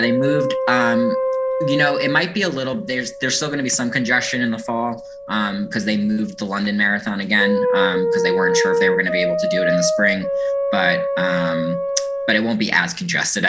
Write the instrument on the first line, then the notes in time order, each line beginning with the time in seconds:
horn
0.00 C5
2.26 C#5
7.36 B4
7.91 A#4
9.06 D#5
10.20 C#5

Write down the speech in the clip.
they moved. Um, you know, it might be a little. There's there's still going to be some congestion in the fall um because they moved the London Marathon again um because they weren't sure if they were going to be able to do it in the spring. But um, but it won't be as congested